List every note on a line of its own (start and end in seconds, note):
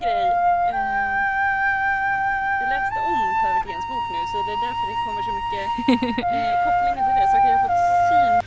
0.00 0.71 F5
0.71 2.90 G5
2.90 3.63 A5
3.66 6.21 A#5
6.21 6.94 F5
6.95 7.67 G5
7.67 8.40 F5